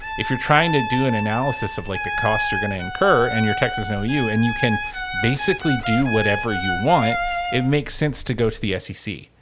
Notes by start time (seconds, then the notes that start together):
0.00 A5
1.92 G#5
2.78 F#5
4.07 G#5
4.92 F#5
5.38 G#5
5.60 F#5
5.83 F5
6.05 G#5
6.47 F#5
6.87 F5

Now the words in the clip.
if you're trying to do an analysis of like the cost you're going to incur and you're Texas and OU and you can basically do whatever you want, it makes sense to go to the SEC,